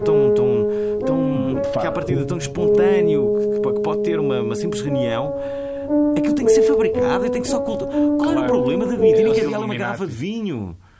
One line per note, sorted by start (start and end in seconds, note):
0.00 1.01 G#3
1.01 1.53 C4
1.53 2.05 C#4
2.09 2.56 C#3
2.56 4.86 G#3
4.86 5.88 C#4
5.88 6.39 D4
6.42 6.93 A3
6.93 7.45 B3
7.47 7.92 C#4
7.92 8.44 D4
8.45 8.96 B3
8.98 9.48 A3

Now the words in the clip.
tão. tão, tão que à partida tão espontâneo, que, que pode ter uma, uma simples reunião. Aquilo tem que ser fabricado e tem que só culto. Qual era o Claro. problema de admitirem É, que havia ali uma garrafa de vinho?